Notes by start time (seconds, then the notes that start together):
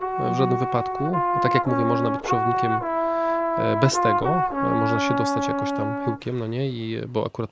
0.00 F#4
1.12 F4
1.65 C#4
2.27 F#4
2.81 E4
3.93 F4
4.23 F#4
4.50 C#4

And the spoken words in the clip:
w Mhm. żadnym wypadku. Tak jak mówię, można być przewodnikiem e, bez tego, E, można się dostać jakoś tam chyłkiem, no nie, I, bo akurat